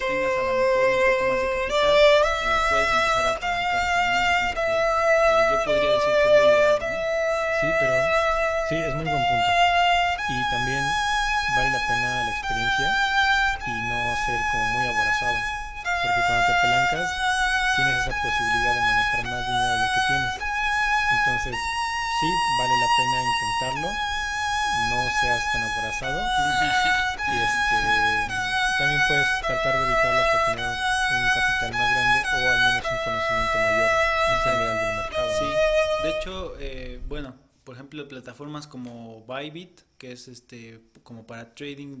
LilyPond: \new Staff \with { instrumentName = "violin" } { \time 4/4 \tempo 4 = 53 c''4. d''8 e''4 f''4 | e''4 d''4 e''2 | f''4 gis''2 g''4 | gis''2 f''4 fis''4 |
gis''4 fis''4 gis''4 ais''4~ | ais''4 gis''2 fis''4 | gis''4 fis''4 e''4 fis''4 | gis''8 fis''8 e''2 dis''4 | }